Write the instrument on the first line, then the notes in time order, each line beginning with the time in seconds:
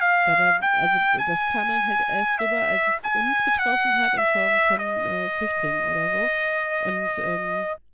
trumpet
0.00 F5
0.61 G5
1.18 G#5
2.38 E5
3.03 G#5
3.58 F#5
4.17 E5
4.78 D#5